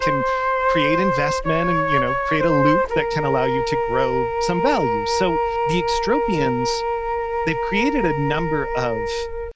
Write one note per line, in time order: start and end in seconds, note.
0.00 1.43 C5
1.44 2.39 C#5
2.39 2.86 C5
2.89 9.52 A#4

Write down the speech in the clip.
can create investment and, you know, create a loop that can allow you to grow some value. So the extropians they've created a number of,